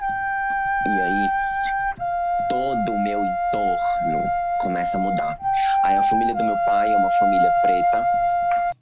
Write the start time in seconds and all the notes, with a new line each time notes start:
0.00 G5
1.98 F5
5.38 G5
6.33 F5